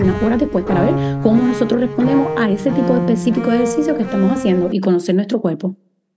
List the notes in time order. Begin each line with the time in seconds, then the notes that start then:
0.01 G#3
0.70 C#3
1.34 G#3
2.03 D#3
2.70 F3
3.36 A#3
4.04 C4